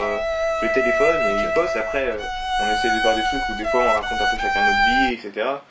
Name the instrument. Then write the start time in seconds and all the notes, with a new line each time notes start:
violin
0.00 E5
2.17 F#5
3.63 E5
4.02 F#5
4.38 G5